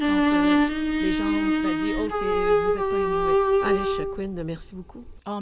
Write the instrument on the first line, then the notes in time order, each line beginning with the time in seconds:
viola
0.00 D4
0.69 D#4
2.10 G#4
2.77 G4